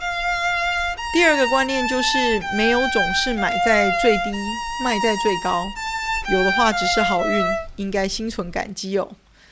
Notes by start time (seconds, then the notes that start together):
0.00 F5
0.97 A#5
1.68 A5
2.41 G5
3.36 F5
4.32 A#5
5.75 A5
6.24 G5
6.71 F5
7.18 E5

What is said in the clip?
第二个观念就是，没有总是买在最低，卖在最高。有的话只是好运，应该心存感激哦。